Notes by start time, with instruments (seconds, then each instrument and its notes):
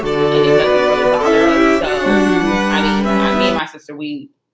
0.00 cello D3, viola F#4, violin A4 D5
0.63 cello B3, violin B4
1.18 cello C#4, violin A4 E5
1.25 viola E4
1.54 violin G4
1.81 viola D4, cello D4, violin F#4 F#5
2.40 cello G3, violin B4
2.73 violin A#4
3.01 viola C#4, violin B4 E5
3.31 viola B3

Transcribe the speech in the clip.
and it doesn't really bother us. So, mm-hmm. I mean, I, me and my sister, we